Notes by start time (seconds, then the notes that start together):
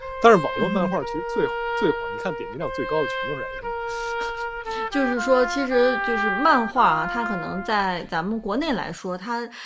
0.00 C5
1.00 A#4
2.60 C5
3.62 A#4
4.64 A4
4.90 G4
5.15 F4
5.69 G4
6.74 F4